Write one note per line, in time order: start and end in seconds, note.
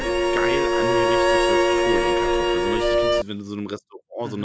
0.00 3.22 A#3
0.00 3.22 F4
0.00 2.79 C#5
0.00 3.22 A#5
2.79 3.22 D5